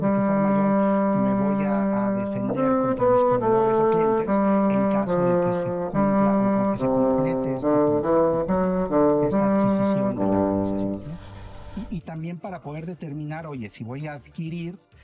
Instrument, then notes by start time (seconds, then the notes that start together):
bassoon
0.00 G3
2.54 C4
2.97 B3
3.39 A3
4.26 G3
5.06 F3
5.93 G3
6.77 C3
7.61 D3
8.02 E3
8.47 F#3
8.88 D3
9.30 G3
10.15 G2